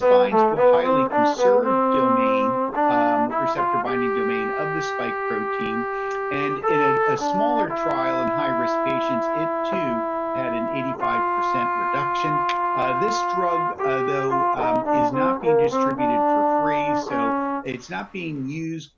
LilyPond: \new Staff \with { instrumentName = "trombone" } { \time 4/4 \tempo 4 = 109 b8 a8 b8 c'8 d'8 b8 c'4~ | c'4 d'4 e'8 f'8 g'4~ | g'1 | a'4 d'4 e'2~ |
e'1 | f'1~ | f'4 g'4 f'8 dis'8 d'8 c'8 | ais8 c'8 d'2 cis'4 | }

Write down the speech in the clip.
binds to a highly conserved domain um, receptor binding domain of the spike protein. And in a, a smaller trial in high risk patients, it too had an 85% reduction. Uh, this drug, uh, though, um, is not being distributed for free, so it's not being used